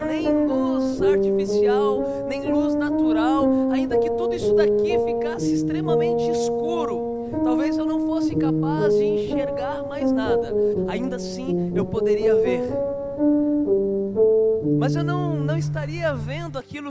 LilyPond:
\new Staff \with { instrumentName = "tuba" } { \time 4/4 \tempo 4 = 123 dis'8 d'8 c'4 g4 gis4 | cis'4 d'4 dis'4 c'4 | ais4 gis4 ais4 dis4 | ais2. dis'4~ |
dis'4 dis4 gis4 cis'4~ | cis'8 c'8 ais8 gis8 fis4. f8 | fis8 gis8 a8 b8 cis'4 d'4 | g4 a4 d2 | }